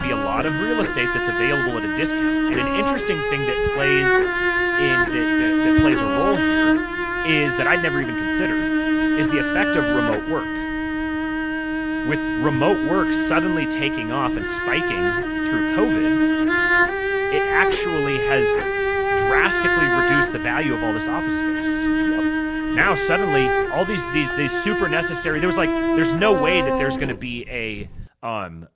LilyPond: \new Staff \with { instrumentName = "cello" } { \time 4/4 \tempo 4 = 71 cis'8 dis'8 f'4 dis'4 cis'8 gis'8~ | gis'8 fis'8 f'4 dis'4 cis'8 dis'8 | f'4. dis'4. d'4 | dis'1~ |
dis'4 f'4 dis'4. f'8 | g'4 gis'4 g'4 f'4 | dis'2. g'4 | f'2 e'4 c'4 | }